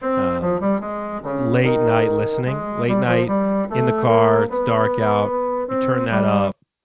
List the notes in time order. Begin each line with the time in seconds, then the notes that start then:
0.01 C4
0.41 F3
0.60 G3
0.80 G#3
1.23 C#3
1.62 D#3
2.45 G#3
2.87 G3
3.06 F3
3.27 G3
3.69 A3
4.06 A#3
4.49 B3
5.67 C4
6.10 G3